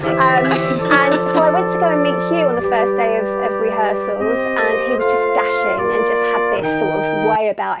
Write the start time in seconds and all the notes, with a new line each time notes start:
0.00 E3 G4 C5 E5
0.78 F3 A4 D5
2.57 G3 G4 B4
4.19 C4 C5 D#5
4.59 A#3
4.97 A3 F4 F5
5.78 A#3 A#4 D5
6.58 D#3 D#4 G5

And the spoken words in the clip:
Um, and so I went to go and meet Hugh on the first day of, of rehearsals, and he was just dashing and just had this sort of way about